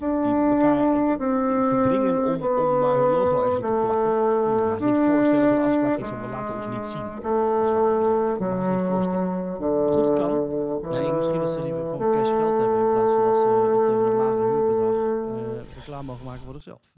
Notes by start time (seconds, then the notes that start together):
0.00 D4
1.18 C4
2.40 B3
3.61 A3
4.79 D4
6.01 G#3
7.23 A3
8.38 F#3
9.59 D3
10.82 E3
11.98 A3